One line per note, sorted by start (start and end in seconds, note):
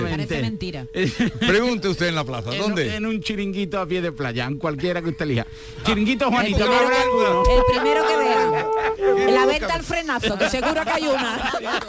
0.00 6.63 A4
6.63 7.79 B4
7.79 8.95 A4
8.96 9.52 G4